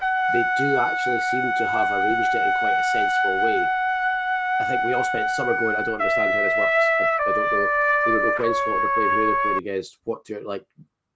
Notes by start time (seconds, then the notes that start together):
0.00 F#5
5.98 E5
7.18 D5
8.42 C#5